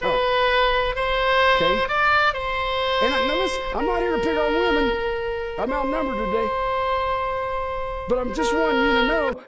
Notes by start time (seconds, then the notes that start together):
0.01 B4
0.95 C5
1.88 D5
2.33 C5
3.78 A#4
5.67 C5
8.37 A#4